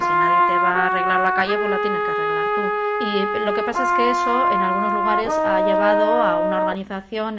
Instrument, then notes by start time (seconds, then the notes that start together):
trombone
0.00 F4
0.74 F#4
1.47 G#4
3.74 F4
5.26 D#4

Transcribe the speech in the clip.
Si nadie te va a arreglar la calle pues la tienes que arreglar tú. Y lo que pasa es que eso en algunos lugares ha llevado a una organización